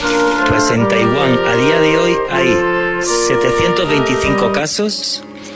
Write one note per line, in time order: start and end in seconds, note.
0.00 0.36 A#3
0.00 0.76 D4
0.00 0.77 F4
0.00 0.39 A#4
0.39 0.77 A3
0.39 0.75 C5
0.75 1.16 G3
0.75 2.30 G4
0.75 2.31 A#4
0.75 1.52 D5
1.16 1.52 F3
1.52 2.29 D#3
1.52 3.05 C5
2.30 3.07 F3
2.30 3.84 F4
2.30 3.07 A4
3.05 3.84 A#3
3.05 4.60 A#4
3.05 3.82 D5
3.82 4.22 A3
3.82 4.60 G4
3.82 4.59 D#5
4.22 4.60 G3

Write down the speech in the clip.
pues en Taiwán a día de hoy hay 725 casos,